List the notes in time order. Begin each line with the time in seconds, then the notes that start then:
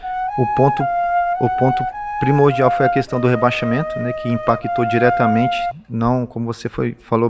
0.00 F#5
0.28 G#5
0.80 F5
1.34 F#5
1.91 G#5
2.47 F5
3.07 D#5
4.61 F5